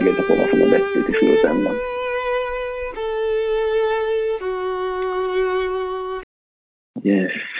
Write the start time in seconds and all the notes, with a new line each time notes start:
0.00 G4
1.11 A4
1.46 B4
2.95 A4
4.39 F#4